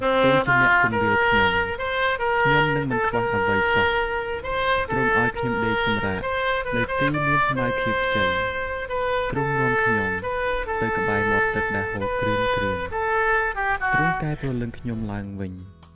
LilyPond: \new Staff \with { instrumentName = "oboe" } { \time 4/4 \tempo 4 = 135 c'4 f'4 ais'2 | c''4 ais'4. a'8 ais'4~ | ais'2 c''4 a'4 | ais'2 c''4 b'8 c''8 |
d''4 c''2. | b'4 a'2 b'4 | a'2. b'4~ | b'4 a'4. g'8 fis'4 | }